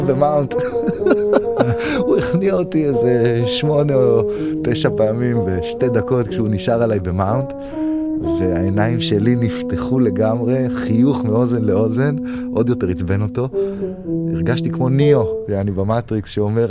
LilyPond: \new Staff \with { instrumentName = "tuba" } { \time 4/4 \tempo 4 = 124 fis4 b8 ais8 gis4 ais4 | b4 fis4 ais4 b8 ais8 | gis4 dis4 gis4 ais4 | b4 fis2 cis'4 |
dis'4 e'4 e4 b4~ | b1~ | b1 | g8 fis8 e2 a4 | }